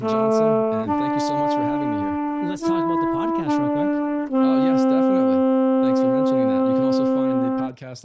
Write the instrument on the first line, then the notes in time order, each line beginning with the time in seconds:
saxophone
0.01 A3
0.85 D4
2.59 E4
3.43 D4
4.28 C4